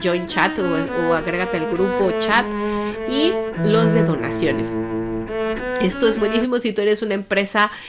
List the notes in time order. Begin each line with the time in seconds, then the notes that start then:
0.00 E4
0.31 D#4
0.60 C#4
0.87 B3
1.19 A#3
1.76 B3
2.03 A3
2.34 G#3
2.93 A3
3.56 E3
4.13 A2
5.27 A3
5.59 B3
5.91 C#4
6.16 A3